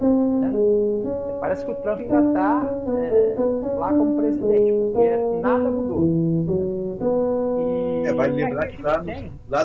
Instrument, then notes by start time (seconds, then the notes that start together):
tuba
0.00 C4
0.52 G#3
1.03 C#4
2.09 D4
2.60 C#4
2.85 B3
3.09 A3
3.36 B3
3.62 C#4
3.87 D4
4.41 G#3
4.94 A#3
5.42 B3
5.95 E3
6.47 F#3
7.00 B3